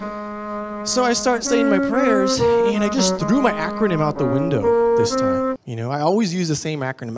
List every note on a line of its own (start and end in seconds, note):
0.00 1.41 G#3
1.44 1.91 C#4
1.91 2.38 C4
2.38 2.73 A#3
2.73 2.96 G#3
2.96 3.18 F#3
3.18 4.13 G#3
4.14 4.61 C#3
4.61 5.08 A#3
5.08 5.56 C4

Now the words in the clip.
So I start saying my prayers, and I just threw my acronym out the window this time. You know, I always use the same acronym.